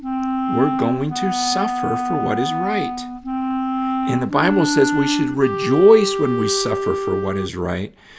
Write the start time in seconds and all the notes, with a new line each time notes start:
0.00 C4
1.07 B3
3.22 C4
4.30 D4
5.37 G4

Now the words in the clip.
we're going to suffer for what is right. And the Bible says we should rejoice when we suffer for what is right.